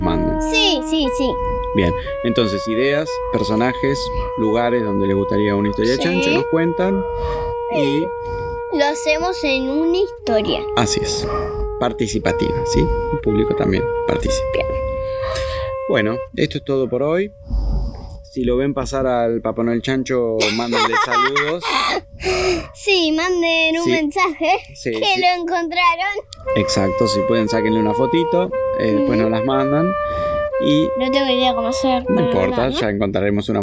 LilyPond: \new Staff \with { instrumentName = "saxophone" } { \time 4/4 \tempo 4 = 59 dis'4 b'4 cis''4 b'4~ | b'2 ais'2~ | ais'2 gis'2 | ais'4 gis'8 ais'8 c''2 |
cis''1~ | cis''1~ | cis''2 c''4 ais'4 | c''4 d''4 c''4. b'8 | }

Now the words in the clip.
manden. Sí, sí, sí. Bien, entonces ideas, personajes, lugares donde les gustaría una historia de chancho, nos cuentan. Y Lo hacemos en una historia. así es, participativa, ¿sí? El público también participa. Bueno, esto es todo por hoy. Si lo ven pasar al Papá Noel Chancho, mándenle saludos. Sí, manden un Sí. mensaje Sí, que sí. lo encontraron. Exacto, si pueden, sáquenle una fotito, eh, después nos las mandan. Y No tengo idea cómo hacer. no importa, ya encontraremos una